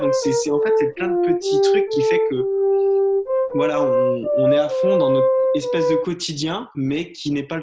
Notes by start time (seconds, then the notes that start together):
0.00 C5
0.22 A#4
0.46 A4
0.97 F4
1.41 G4
1.86 A4
2.35 G4
3.26 C5
3.50 B4
3.72 C5
4.23 D5
4.68 C5
5.60 B4